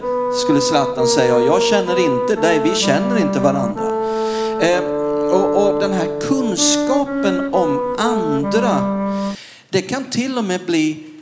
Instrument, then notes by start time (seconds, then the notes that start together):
bassoon
0.00 B3
0.96 A#3
1.84 B3
2.35 A3
2.80 G3
3.74 A3
4.70 D3
6.55 D4
7.04 C#4
7.52 B3
7.96 A3
8.41 G3